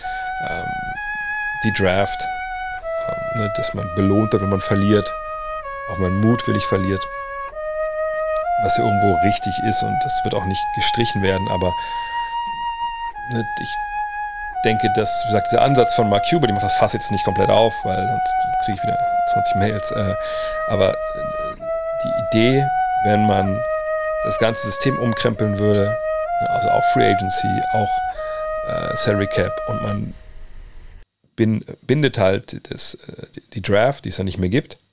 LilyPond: \new Staff \with { instrumentName = "flute" } { \time 4/4 \tempo 4 = 64 fis''4 gis''4 fis''4 e''4 | dis''2 cis''2 | dis''4 f''4 fis''4 gis''4 | ais''2 gis''4. fis''8 |
f''4. fis''8 gis''4 fis''4 | f''4 dis''2 e''4 | fis''4 dis''4 cis''4 dis''4 | f''4 fis''4 dis''2 | }